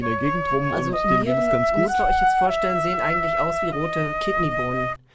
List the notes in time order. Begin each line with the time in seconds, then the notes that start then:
0.01 C#5
0.92 D#5
1.26 E5
1.87 F#5
2.48 E5
3.71 D#5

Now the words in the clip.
in der Gegend rum Also und dem Nieren, ging's ganz müsst ihr gut. euch jetzt vorstellen, sehen eigentlich aus wie rote Kidneybohnen.